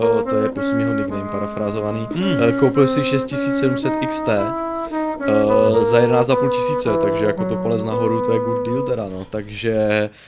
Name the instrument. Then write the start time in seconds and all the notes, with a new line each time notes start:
bassoon
0.00 A#3
0.24 C4
0.55 C#4
1.09 G#3
2.19 C#4
2.73 C4
3.30 C#4
3.81 D#4
4.36 E4
4.90 D#4
5.18 C#4
5.47 B3
5.71 A#3
6.29 B3
6.84 E3
7.36 F#3
7.88 B3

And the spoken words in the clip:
To je prosím jeho nickname parafrázovaný. Mm. Uh, koupil si 6700 XT uh, za 11,5 tisíce, takže jako to palec nahoru, to je good deal teda, no. Takže